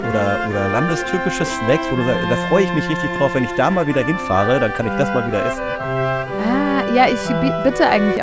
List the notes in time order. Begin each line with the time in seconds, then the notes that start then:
0.00 A3 F4 C5 F5
0.50 A#3 D5 G5
0.97 C4 C5
1.48 E4
1.94 F3 F4 A5
3.39 F4
3.63 E4
3.88 D4 D5
4.12 C4
4.33 B3 G4 G5
4.80 G3 B4 F5
5.30 C4 C5 E5
5.56 B4 D5
5.78 C3 C5 E5
6.25 G3 B4 D5
7.24 E3 E5
7.68 B3 F#4 D5